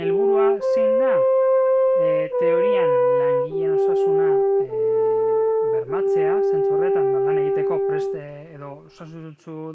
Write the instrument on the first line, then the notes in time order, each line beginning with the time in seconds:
horn
0.00 G4
0.59 C5
2.30 B4
3.50 G4
4.68 A4
5.88 G4